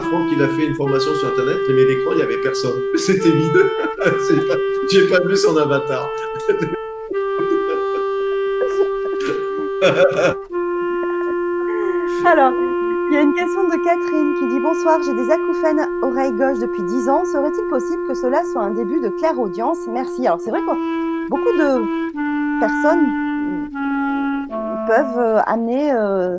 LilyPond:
\new Staff \with { instrumentName = "clarinet" } { \time 4/4 \tempo 4 = 76 e'4 g'2. | a'4 g'2 a'4~ | a'4 g'2.~ | g'4~ g'16 f'2~ f'8.~ |
f'1~ | f'1~ | f'2 e'4 f'8 e'8 | d'2 cis'4 a4 | }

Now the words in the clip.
Franck, il a fait une formation sur Internet, mais l'écran, il n'y avait personne. C'était vide. Je n'ai pas vu son avatar. Alors, il y a une question de Catherine qui dit Bonsoir, j'ai des acouphènes oreille gauche depuis 10 ans. Serait-il possible que cela soit un début de claire audience? Merci. Alors, c'est vrai que beaucoup de personnes mm, peuvent euh, amener euh,